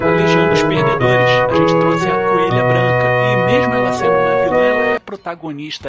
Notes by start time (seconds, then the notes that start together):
0.00 E3 E4 G#4 B4
0.51 D#3
0.72 C#3 A#4 C#5
0.99 B2 F#4 B4 D#5
1.50 E3 G#4 C#5
1.99 F#3 F#4 A#4
2.48 B2 B4 D#5
3.49 B3
3.98 A#3 C#5
4.48 B3 B4 D#5
4.74 A#4